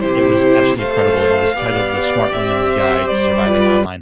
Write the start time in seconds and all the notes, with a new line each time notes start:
0.00 C3 E4 G4 C5
0.77 A3 A4 C5 F5
1.53 B3 G4 D5
2.32 C4 E5
2.71 C5
3.07 G3 D5
3.46 F4 B4